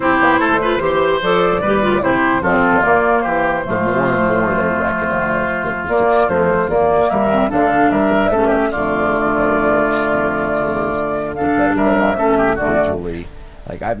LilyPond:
<<
  \new Staff \with { instrumentName = "flute" } { \time 4/4 \tempo 4 = 148 c''2. d''4~ | d''4 c''4 a'4 d''4 | c''1~ | c''2~ c''8 d''4 c''8~ |
c''8 d''4 e''4 f''4 e''8~ | e''4. d''2~ d''8~ | d''1 | f''4 e''2 d''4 | }
  \new Staff \with { instrumentName = "oboe" } { \time 4/4 g'4 a'8 b'8 c''2 | b'4 g'4 f'2 | g'4 f'2.~ | f'1~ |
f'4. ais'4 a'4 ais'8~ | ais'8 a'8 g'8 f'2~ f'8~ | f'1 | a'4 ais'4 a'8 g'8 fis'4 | }
  \new Staff \with { instrumentName = "clarinet" } { \time 4/4 e'4. f'8 g'4 a'4 | g'8 f'8 e'4 c'4 ais4~ | ais4 a2.~ | a2~ a8 ais4 f8~ |
f8 ais4. c'8 d'4.~ | d'8 cis'4 a2~ a8~ | a1 | d'2 cis'4 a4 | }
  \new Staff \with { instrumentName = "bassoon" } { \time 4/4 c'8 b8 a4 e4 f4 | g4 c4 f4 ais4 | e4 f2.~ | f2~ f8 ais4 a8~ |
a8 ais4 g4 d4 g8~ | g8 a4 d2~ d8~ | d1~ | d4 g4 a4 d4 | }
>>